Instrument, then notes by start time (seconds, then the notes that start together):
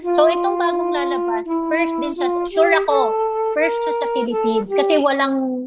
saxophone
0.00 F4
1.43 E4
2.13 F4
2.50 G4
2.85 A4
3.56 A#4
4.28 A4
4.66 G4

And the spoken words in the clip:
So itong bagong lalabas, first din siya, sure ako, first siya sa Philippines kasi walang